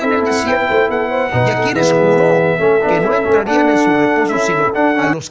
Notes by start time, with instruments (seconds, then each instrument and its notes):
0.00 tuba C4, trombone E4, horn A4, trumpet E5
0.25 trumpet F#5
0.45 tuba B3, horn B4, trumpet G5
0.66 tuba A3, horn C5
0.89 tuba B3, horn A4, trumpet F#5
1.09 horn C5
1.32 tuba B2, trombone D#4, horn B4
1.55 horn A4
1.72 tuba E3, trombone B3, horn G#4, trumpet E5
2.58 tuba A3, trombone C#4, horn A4
2.81 tuba B3, trombone D4
3.03 tuba C#4, trombone E4
3.23 tuba A3, trombone C#4
3.45 trombone D4, tuba D4, trumpet F#5
4.28 tuba C#4, trombone E4, trumpet E5
4.74 trombone D4, tuba D4, trumpet F#5
4.95 trombone C#4